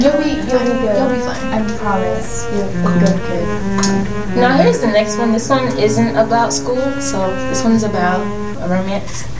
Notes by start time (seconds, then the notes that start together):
0.01 D#4
0.48 C4
0.90 B3
1.35 C4
1.60 A#3
1.79 A3
2.25 A#3
2.73 F3
3.17 A#3
3.38 G#3
3.60 G3
4.06 G#3
4.28 F#3
4.50 F3
4.75 C#3
4.94 G#3
5.41 C#3
6.75 C#4
7.24 C4
7.67 G#3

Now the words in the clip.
You'll be you'll time. be good. You'll be fine. I promise. You're a good kid. Now here's the next one. This one isn't about school, so this one's about a romance.